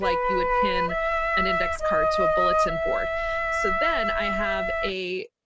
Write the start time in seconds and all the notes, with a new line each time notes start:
0.01 B4
0.88 E5
1.79 D#5
2.66 E5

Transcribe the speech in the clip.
like you would pin an index card to a bulletin board. So then I have a,